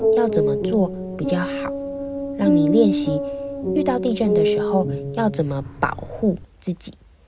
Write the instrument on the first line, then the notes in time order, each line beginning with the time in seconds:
tuba
0.00 A3
0.28 G#3
0.61 F#3
1.22 C#4
2.43 D4
3.04 C#4
3.63 F#3
4.25 G#3
4.84 C#3